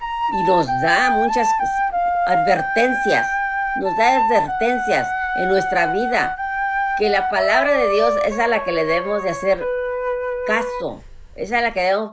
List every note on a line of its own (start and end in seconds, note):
0.00 0.32 A#5
0.32 0.64 A5
0.66 1.28 G5
1.28 1.59 A5
1.59 1.91 G5
1.91 2.55 F5
2.55 3.82 G5
3.83 4.46 A5
4.46 6.37 F#5
6.37 7.00 G5
7.01 7.33 F#5
7.34 7.63 E5
7.63 8.27 D5
8.30 9.57 C#5
9.59 10.87 B4